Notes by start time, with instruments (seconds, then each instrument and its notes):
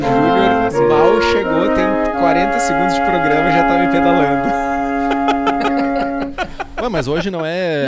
0.00 bassoon A3, clarinet C4, oboe C5, flute F5
0.70 bassoon A#3, clarinet F4, oboe A#4, flute C#5
1.41 bassoon C4, clarinet D#4, flute D#5
1.76 oboe G#4
2.11 clarinet C#4, bassoon C#4, flute F5
3.53 bassoon C#3
5.60 bassoon C#4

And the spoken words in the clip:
nome Júnior depois. É assim mal chegou, tem 40 segundos de programa e já tá me pedalando. mesmo. Ué, mas hoje não é.